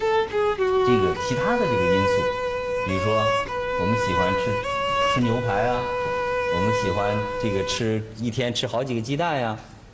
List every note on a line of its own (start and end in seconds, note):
0.00 0.27 A4
0.31 0.58 G#4
0.58 1.15 F#4
1.15 2.88 B4
2.88 3.46 C#5
3.47 4.63 B4
4.63 5.21 C#5
5.21 7.79 B4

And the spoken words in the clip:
这个其他的这个因素，比如说我们喜欢吃。吃牛排啊，我们喜欢这个吃一天吃好几个鸡蛋呀，